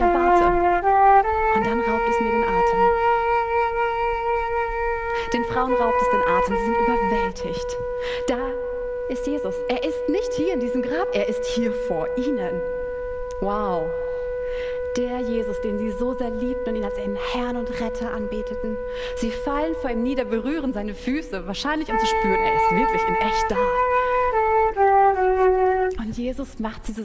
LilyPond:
\new Staff \with { instrumentName = "flute" } { \time 4/4 \tempo 4 = 74 f'4 g'8 a'8 ais'2~ | ais'2. b'4 | ais'4 b'2.~ | b'1~ |
b'1~ | b'1~ | b'2. a'4~ | a'4 b'4 a'8 g'8 fis'4 | }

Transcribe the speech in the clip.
erwarte. Und dann raubt es mir den Atem. Den Frauen raubt es den Atem, sie sind überwältigt. Da ist Jesus. Er ist nicht hier in diesem Grab, er ist hier vor ihnen. Wow, der Jesus, den sie so sehr liebten und ihn als ihren Herrn und Retter anbeteten. Sie fallen vor ihm nieder, berühren seine Füße, wahrscheinlich um zu spüren, er ist wirklich in echt da. Und Jesus macht sie zu